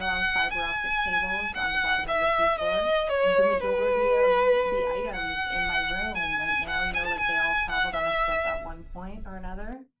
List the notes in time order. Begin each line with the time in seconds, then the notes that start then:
0.00 F#5
0.50 G#5
1.54 F#5
2.07 E5
2.57 D#5
3.09 C#5
3.60 B4
5.12 F#5
6.14 G#5
6.67 F#5
6.94 G#5
7.04 A5
7.17 G#5
7.68 F#5
7.92 E5